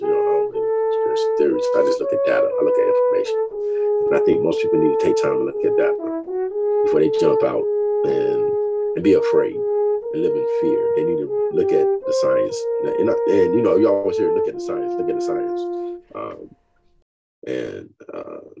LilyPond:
\new Staff \with { instrumentName = "horn" } { \time 4/4 \tempo 4 = 120 gis'4 a'2 b'4 | cis''4 b'4. a'8 gis'4~ | gis'4 a'2 gis'4 | e'8 fis'8 gis'4 a'4 gis'4~ |
gis'2 ais'4 gis'4 | ais'2~ ais'8 gis'8 g'4 | c''4 ais'2. | a'4 f'2. | }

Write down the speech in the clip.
You know, I don't believe in conspiracy theories. I just look at data, I look at information. And I think most people need to take time to look at data before they jump out and, and be afraid and live in fear. They need to look at the science. And, and you know, you always hear, look at the science, look at the science. Um, and uh,